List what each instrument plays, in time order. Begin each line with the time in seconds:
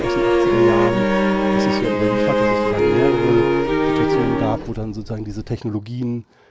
0.00 cello A#3, viola F4, violin A#4 C#5
0.50 cello G#3
0.91 cello G3, viola D#4
1.82 cello G#3, violin G#4 C5
2.76 cello C#3, viola F4, violin A#4
3.65 cello D#3, viola D#4, violin G4
4.11 viola C#4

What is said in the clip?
aus den 80er Jahren, das ist ja überliefert, dass es sozusagen mehrere Situationen gab, wo dann sozusagen diese Technologien